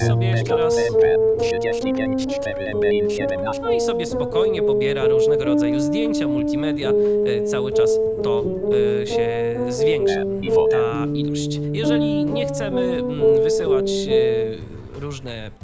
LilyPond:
\new Staff \with { instrumentName = "tuba" } { \time 4/4 \tempo 4 = 132 ais,4 ais4 a4 ais4 | c'4 cis'4 gis4 cis'4 | ais4 b8 a8 gis4 a4 | d'2. gis4~ |
gis4 a4 gis8 fis8 gis4 | ais4 b8 a8 g4 a4 | d2 d'4 cis'4 | b4 a4 g4 a4 | }